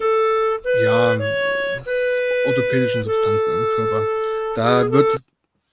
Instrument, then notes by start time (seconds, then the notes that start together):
clarinet
0.00 A4
0.64 B4
1.19 C#5
1.85 B4
3.06 A4
4.62 G#4
4.89 A4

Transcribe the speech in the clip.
ja, orthopädischen Substanzen im Körper. Da wird